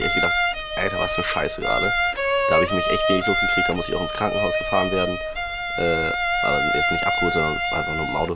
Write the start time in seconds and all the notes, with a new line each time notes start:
0.00 F5
0.53 D#5
1.61 F5
2.16 C#5
2.67 D#5
3.20 F5
3.75 D#5
5.34 F5